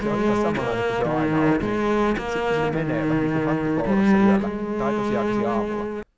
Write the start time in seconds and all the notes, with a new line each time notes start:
0.00 G#3
0.57 A#3
1.05 D#3
1.61 G#3
2.17 A#3
2.73 D#3
3.86 G3
4.40 G#3